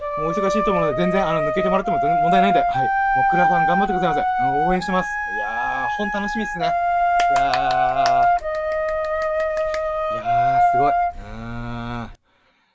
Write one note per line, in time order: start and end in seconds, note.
0.00 0.89 D5
0.89 1.80 D#5
1.83 2.72 F5
2.72 3.86 G5
3.86 4.77 F#5
4.78 6.60 G#5
6.60 7.48 F5
7.48 7.93 F#5
7.94 8.39 F5
8.40 10.21 D#5
10.21 11.12 F5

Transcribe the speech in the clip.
もう忙しいと思うので、全然、あの、抜けてもらっても問題ないんで、はい。もうクラファン頑張ってくださいませ。うん、応援してます。いやー、本楽しみっすね。いやー。いやー、すごい。うーん。